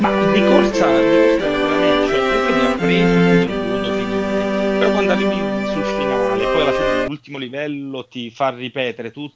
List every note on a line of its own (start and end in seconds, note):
0.00 0.70 G3
0.00 0.36 G4
0.00 0.69 B4
0.00 0.71 D5
0.37 0.72 F4
0.70 1.39 A3
0.70 1.42 E4
0.70 1.38 A4
0.70 1.39 C5
1.38 2.09 B3
1.38 2.12 D4
1.38 2.76 G4
1.38 2.07 D5
2.07 2.79 C4
2.07 2.43 C4
2.07 2.76 E5
2.43 2.77 B3
2.77 3.46 F3
2.77 3.49 C4
2.77 3.48 A4
2.77 3.46 F5
3.46 6.39 G3
3.46 5.74 B3
3.46 5.73 G4
3.46 6.39 D5
5.74 7.08 G4
5.74 6.37 B4
6.37 6.76 C4
6.37 7.06 C5
6.37 7.08 D#5
6.76 7.08 D4